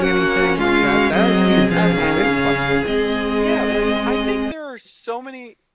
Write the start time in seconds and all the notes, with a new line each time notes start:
0.00 A#3 C#4 F#4 F#5
0.56 G#3 F4 F5
0.84 F#4
1.11 F#3 C4 G#4 D#5
1.70 F3 C#4 F5
1.95 D#3
2.26 C#3
2.85 G#3 C4 D#5